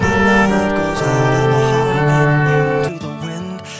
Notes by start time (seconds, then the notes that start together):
0.00 G3 A#3 A4 A#4
0.48 D4 G4
0.95 C3 D#4 A4
1.41 A3
1.92 D3 D4 F#4
2.41 C4